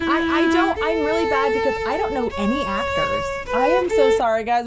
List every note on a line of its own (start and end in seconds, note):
0.00 0.75 E4
0.75 2.29 A4
2.30 3.45 C#5
3.46 3.84 B4
3.88 4.21 A4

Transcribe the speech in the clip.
I I don't. I'm really bad because I don't know any actors. I am so sorry, guys.